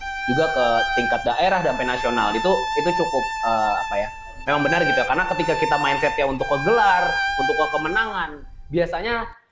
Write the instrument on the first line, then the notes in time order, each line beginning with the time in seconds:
violin
0.00 G5
1.30 A5
4.46 G5
5.13 A5
6.38 G5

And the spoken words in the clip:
juga ke tingkat daerah dan nasional. Itu itu cukup uh, apa ya memang benar gitu ya. Karena ketika kita mindsetnya untuk ke gelar, untuk ke kemenangan, biasanya